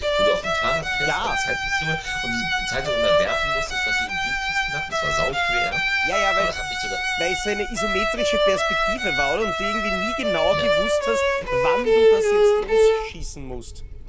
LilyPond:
\new Staff \with { instrumentName = "violin" } { \time 4/4 \tempo 4 = 147 d''4 e''4 fis''4 g''4~ | g''4 fis''2 d''4 | e''4 fis''4 g''2 | e''4 f''4 g''4 e''4 |
fis''2. e''4 | d''4 e''4 fis''4 e''4~ | e''4 d''2 cis''4 | b'4 a'4 gis'4 a'4 | }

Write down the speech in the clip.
Wo du auf dem Fahrrad fährst Ja. als Zeitungsjunge und die Zeitung immer werfen musstest, dass sie im Briefkasten hatten. Das war sauschwer. Ja, ja, weil, sogar, weil es so eine isometrische Perspektive war, oder? Und du irgendwie nie genau Ja. gewusst hast, wann du das jetzt losschießen musst.